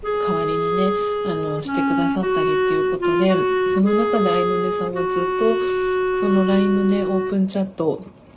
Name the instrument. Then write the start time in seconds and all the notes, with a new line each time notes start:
clarinet
0.02 G#4
1.64 C#4
2.19 F#4
2.99 F4
3.27 F#4
3.83 G#4
4.92 F#4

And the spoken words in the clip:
代わりにねあのしてくださったりっていうことでその中で愛の音さんはずっと その LINE のねオープンチャットを